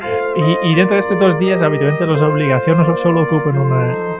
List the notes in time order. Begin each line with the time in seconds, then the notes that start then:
0.00 A3 F4 C5 F5
0.40 D#5
0.70 A#3 A#4 D5
1.07 G#3
1.40 G3 G4 D#5
2.08 A3 F4 C5
2.82 A#3 D5
3.16 A#4
3.51 F3 A4 C5
3.86 D#4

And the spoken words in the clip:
Y, y, dentro de estos dos días, habitualmente las obligaciones solo ocupan una,